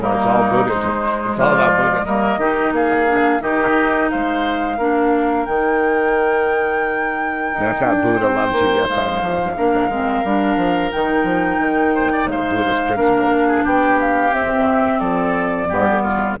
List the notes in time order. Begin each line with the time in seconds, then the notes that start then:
0.00 G3 A#3 D#4 A#4
0.68 G#3 C5
1.35 F3 F4 D5
2.05 G3 A#3 A#4 D#5
2.37 D#3 D#4 G4
2.71 A#3 G#4 F5
3.08 D4
3.40 D#3 D#4 G4 D#5
4.10 G#3 C5 F5
4.77 A#3 D4 A#4
5.45 D#3 D#4 G5
7.53 D#4
7.85 D4
8.15 C4 C5
8.52 A#3
8.89 G#3 F5
9.21 F3
9.56 A#3 D4 A#4
9.88 G#3 C4
10.24 G3 D4
10.56 F3
10.91 D#3 D#4 G5
11.23 F3
11.58 D#3
11.94 C5
12.12 D5
12.26 G#3 C5 F5
12.95 A#3 D4 A#4
13.47 G#4
13.64 B3 G4 G5
13.99 F5
14.31 C4 E5
14.99 F3 A4 D5
15.68 G3 B3 G4
16.02 F4